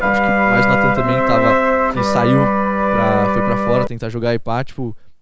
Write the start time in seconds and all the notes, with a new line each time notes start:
0.00 G3 G4 B4 F5
0.95 C4 C5 E5
1.94 G3 B4 D5